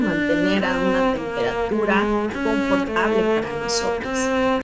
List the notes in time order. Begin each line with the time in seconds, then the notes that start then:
0.00 D4
0.59 C4
1.16 A#3
1.71 G#3
2.34 C#4
2.87 A3
3.43 A#3
4.04 C4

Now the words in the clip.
Mantener a una temperatura confortable para nosotros.